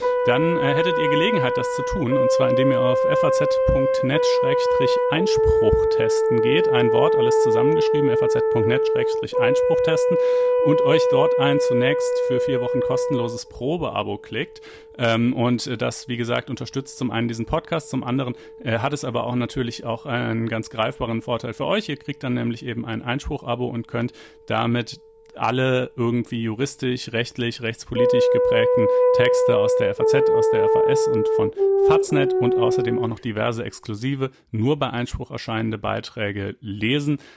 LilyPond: \new Staff \with { instrumentName = "horn" } { \time 4/4 \tempo 4 = 58 b'2 c''2 | b'4 a'2.~ | a'4 b'2.~ | b'4 a'2.~ |
a'1~ | a'1~ | a'2. b'4~ | b'4 a'4. g'8 fis'4 | }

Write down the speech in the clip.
dann äh, hättet ihr Gelegenheit, das zu tun, und zwar indem ihr auf faz.net-einspruch testen geht, ein Wort, alles zusammengeschrieben, faz.net-einspruch testen und euch dort ein zunächst für vier Wochen kostenloses Probeabo klickt. Ähm, und das, wie gesagt, unterstützt zum einen diesen Podcast, zum anderen äh, hat es aber auch natürlich auch einen ganz greifbaren Vorteil für euch. Ihr kriegt dann nämlich eben ein Einspruch-Abo und könnt damit alle irgendwie juristisch, rechtlich, rechtspolitisch geprägten Texte aus der FAZ, aus der FAS und von Faznet und außerdem auch noch diverse exklusive, nur bei Einspruch erscheinende Beiträge lesen.